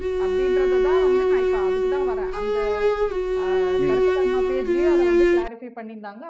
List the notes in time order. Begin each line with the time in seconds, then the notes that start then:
0.00 F#4
2.32 G#4
3.11 F#4
4.65 F4